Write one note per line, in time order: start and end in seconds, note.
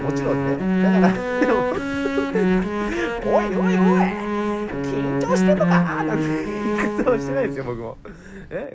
0.00 0.59 C#3
0.59 1.15 F#3
1.15 1.74 B3
1.77 2.33 C#4
2.33 2.62 F#3
2.63 2.92 G#3
2.93 3.22 A#3
3.22 3.52 G#3
3.52 4.08 F#3
4.08 4.67 G#3
4.72 5.27 C#3
5.27 5.57 F#3
5.58 5.86 F3
5.86 6.44 D#3
6.44 7.02 G#3
7.02 7.60 C#3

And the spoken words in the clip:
もちろんね。だからおいおいおい緊張してんのか？なんて言い方をしてないですよ、僕も。え？